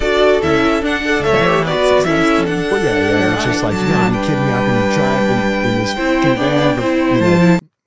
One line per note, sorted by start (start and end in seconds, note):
0.00 0.40 D4
0.00 0.42 F#4
0.00 1.03 A4
0.00 0.41 D5
0.42 0.82 C#4
0.42 0.82 E4
0.42 0.83 E5
0.82 1.23 D4
0.82 1.02 D4
0.82 1.22 F#5
1.04 1.45 A4
1.04 1.24 D5
1.22 1.63 A3
1.22 1.64 C#5
1.22 1.63 E5
1.45 1.66 G4
1.63 2.04 B3
1.63 2.06 F#4
1.63 2.05 B4
1.63 2.04 D5
2.04 2.47 C#4
2.04 2.47 E4
2.04 4.11 A4
2.04 2.45 E5
2.46 3.70 D4
2.46 5.96 D4
2.46 3.69 F#5
3.70 4.11 F#3
3.70 4.11 A5
4.11 5.96 G3
4.11 5.95 B4
4.11 7.20 G5
5.95 6.36 C4
5.95 6.37 E4
5.95 6.36 C5
6.36 6.77 B3
6.36 6.78 D4
6.36 6.77 D5
6.77 7.19 C4
6.77 7.23 E4
6.77 7.59 C5
7.19 7.59 F3
7.19 7.39 F4
7.19 7.59 A5
7.39 7.59 E4